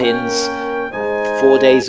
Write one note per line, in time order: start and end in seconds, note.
0.00 0.91 A#3
0.00 0.91 C#4
0.00 0.91 A#4
0.00 0.92 G5
0.91 1.83 G#3
0.91 1.82 D#4
0.91 1.82 C5
0.91 1.83 G#5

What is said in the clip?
ins four days